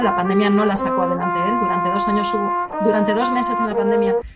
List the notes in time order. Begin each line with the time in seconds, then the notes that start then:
0.00 F4
0.24 G4
0.77 C4
1.20 F4
2.72 D#4
3.20 F4
3.73 A#3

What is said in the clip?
La pandemia no la sacó adelante él. Durante dos años hubo, durante dos meses en la pandemia